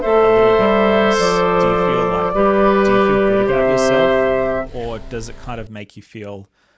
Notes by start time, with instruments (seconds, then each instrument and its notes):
0.00 bassoon A3, clarinet A4, oboe C5, flute E5
0.58 bassoon G3
1.18 bassoon F3, flute D5
2.34 bassoon G3, clarinet G4, oboe B4
3.46 bassoon C3, oboe C5, flute E5